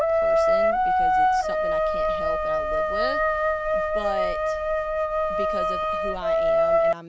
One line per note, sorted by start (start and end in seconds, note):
0.00 0.72 E5
0.72 1.42 F#5
1.42 6.17 D#5
6.21 6.93 E5